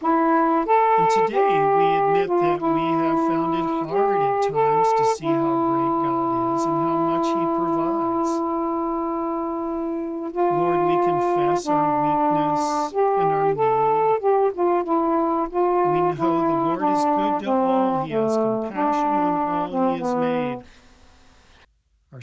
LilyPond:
\new Staff \with { instrumentName = "saxophone" } { \time 4/4 \tempo 4 = 93 e'4 a'4 g'4. f'8 | e'2 g'4 a'4 | e'1~ | e'1 |
f'2 d'2 | g'4 a'4 g'8 f'8 e'4 | f'4 e'4 d'4 c'4 | a4 d'4. c'8 b4 | }